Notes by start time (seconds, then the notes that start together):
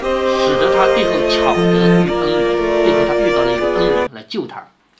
0.00 C4 G4 C5 D#5
0.54 A#3
1.02 A3 F4
1.54 F3 A4
2.06 A#3 A#4 D5
2.57 A3
3.07 A#3
3.58 B3 G#4